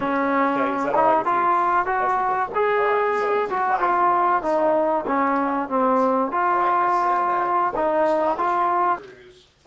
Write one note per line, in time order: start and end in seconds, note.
0.00 0.92 C#4
0.95 1.25 D#4
1.25 1.86 F4
1.86 2.49 F#4
2.54 3.49 G#4
3.49 3.80 F#4
3.80 4.42 F4
4.42 5.05 D#4
5.06 5.68 C#4
5.68 6.31 C4
6.31 7.73 F4
7.75 8.37 D#4
8.37 8.99 F4